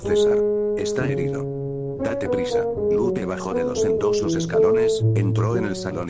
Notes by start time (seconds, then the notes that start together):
0.03 G#3
0.99 C#3
1.99 C#4
2.25 B3
2.50 A#3
2.75 G#3
3.00 F#3
3.50 B3
3.75 A3
3.97 G#3
4.22 E3
4.52 A3
4.99 A2
5.52 F#3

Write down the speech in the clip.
César. Está herido. Date prisa. Lupe bajó de dos en dos los escalones, entró en el salón